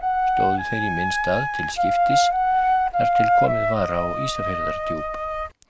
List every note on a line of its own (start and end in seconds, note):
0.00 0.57 F#5
0.57 1.73 G#5
1.76 2.31 F5
2.31 2.89 F#5
2.92 3.47 F5
3.47 3.74 E5
3.74 5.49 D#5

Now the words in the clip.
Stóðu þeir í minn stað til skiptis, þar til komið var á Ísafjörðardjúb.